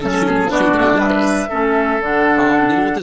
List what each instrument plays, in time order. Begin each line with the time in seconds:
0.00 bassoon F#3, clarinet C#4, oboe A4, flute A4
0.26 oboe G#4
0.47 bassoon B3, clarinet D4, oboe F#4, flute D5
0.76 bassoon A3
0.96 bassoon G3, oboe B4
1.03 flute E5
1.49 bassoon A3, clarinet C#4, oboe A4
1.99 bassoon D3, clarinet D4, flute F#5